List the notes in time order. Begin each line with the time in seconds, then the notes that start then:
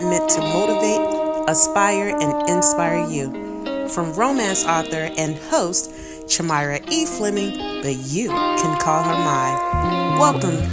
0.00 D#4
2.07 D4
3.10 D#4
8.27 F4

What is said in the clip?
meant to motivate, aspire, and inspire you. From romance author and host Charmyra E. Fleming, but you can call her Mai. Welcome